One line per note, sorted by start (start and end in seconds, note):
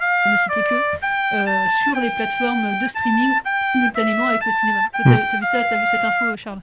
0.00 0.48 F5
0.48 0.97 D5
1.01 1.46 G5
1.46 1.94 A5
1.94 2.92 G5
2.94 3.43 A5
3.44 3.93 G5
3.94 4.40 E5
4.40 4.89 A5
4.92 5.41 G5
5.41 6.35 F5